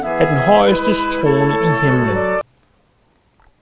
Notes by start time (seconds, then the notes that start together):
0.00 E3 B3 G#4 E5
0.63 G#3 E4 B4
1.23 A3 A4 C#5
1.81 G#3 F#4
2.09 F#3 D5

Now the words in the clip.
af den højeste trone i himlen.